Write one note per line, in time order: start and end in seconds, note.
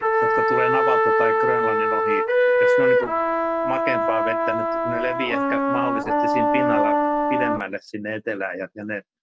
0.01 2.28 A4
2.28 3.03 B4
3.06 5.30 E4
5.30 6.06 C#4
6.07 7.59 D4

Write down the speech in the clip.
jotka tulee Navalta tai Grönlannin ohi, jos ne on niin makeampaa vettä, nyt ne levii ehkä mahdollisesti siinä pinnalla pidemmälle sinne etelään ja, ja ne